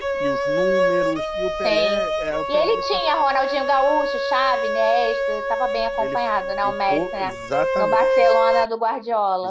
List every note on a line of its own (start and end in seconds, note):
0.00 1.15 C#5
1.15 2.30 D#5
2.31 7.51 C#5
7.51 8.65 C5